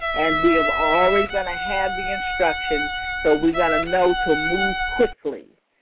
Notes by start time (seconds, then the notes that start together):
0.00 E5
1.29 F#5
3.53 E5
3.86 F#5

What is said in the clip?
And we are already going to have the instructions, so we're going to know to move quickly